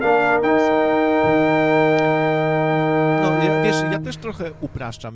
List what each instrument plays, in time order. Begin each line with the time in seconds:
0.00 tuba A#3, trombone D4, horn A#4, trumpet F5
0.42 tuba D#4, trombone D#4, trumpet G5
1.23 tuba D#3